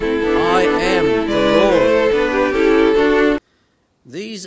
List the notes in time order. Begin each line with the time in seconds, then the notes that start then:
0.00 A3 C4 E4 A4
0.22 B3 D4
0.44 C4 E4
0.61 B3 D4
0.83 C4 E4 A4
1.06 A3
1.26 G#3 B4 D5
1.68 A3 C5
1.88 A4
2.11 B3 D4 B4
2.31 G4
2.51 C#4 E4 A4
2.95 D4 F#4